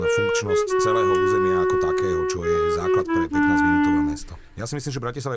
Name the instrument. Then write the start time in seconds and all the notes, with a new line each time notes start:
clarinet
0.00 A#4
0.45 G#4
0.66 F#4
2.39 G#4
2.80 F#4
3.04 E4
3.30 D4